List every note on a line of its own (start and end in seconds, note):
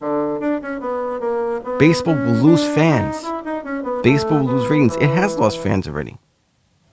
0.01 0.40 D3
0.40 0.60 D4
0.62 0.80 C#4
0.80 1.20 B3
1.20 1.60 A#3
1.63 2.04 B3
2.04 2.44 C#4
2.44 2.85 D4
2.86 3.22 D#4
3.22 3.42 E4
3.44 3.64 D#4
3.64 3.83 C#4
3.83 4.03 B3
4.05 4.44 A3
4.44 4.84 B3
4.87 5.67 E3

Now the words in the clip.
baseball will lose fans. Baseball will lose ratings. It has lost fans already.